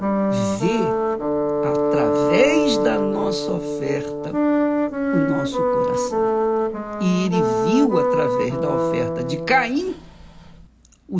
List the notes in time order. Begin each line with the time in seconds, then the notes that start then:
0.00 G3
0.58 A3
1.18 D3
4.31 D4
4.90 C#4
5.51 B3
6.09 A3
6.73 G#3
7.30 A3
7.88 B3
8.48 E3